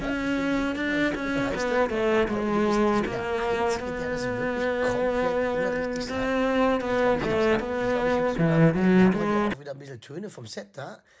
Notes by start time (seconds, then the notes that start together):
0.00 C#4
0.75 D4
1.15 C#4
1.54 B3
1.89 A3
2.28 G#3
3.05 A#3
3.79 B3
6.09 C4
6.80 B3
7.23 A3
7.59 B3
8.38 E3
8.74 F#3
9.12 G#3